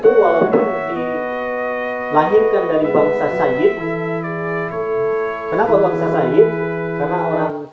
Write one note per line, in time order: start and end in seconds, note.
0.00 0.95 A#3
0.00 2.82 F#4
0.00 0.94 C#5
0.00 0.50 F#5
0.51 0.95 E5
0.95 2.35 B3
0.95 3.77 B4
0.95 2.83 D#5
2.36 2.81 A3
2.81 3.28 G#3
2.81 3.76 B3
2.81 4.22 E5
3.30 3.76 F#3
3.76 4.70 E3
3.76 7.29 E4
3.76 4.24 A4
4.22 4.71 G#4
4.22 4.69 D5
4.70 5.64 A3
4.70 5.64 A4
4.70 5.64 C#5
5.64 7.50 E3
5.64 7.50 G#4
5.64 7.50 B4
7.29 7.50 D4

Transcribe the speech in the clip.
itu walaupun dilahirkan dari bangsa Sayyid kenapa bangsa Sayyid karena orang